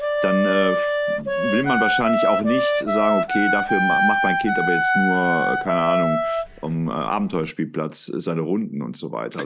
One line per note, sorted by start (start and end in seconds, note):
0.00 1.21 D5
1.25 1.64 C#5
1.64 2.02 F#5
2.02 2.42 E5
2.43 2.84 D5
2.86 3.26 E5
3.27 3.67 F#5
3.67 4.45 G5
4.45 5.65 F#5
5.65 6.45 E5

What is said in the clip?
dann äh, will man wahrscheinlich auch nicht sagen, okay, dafür macht mein Kind aber jetzt nur, äh, keine Ahnung, um äh, Abenteuerspielplatz seine Runden und so weiter.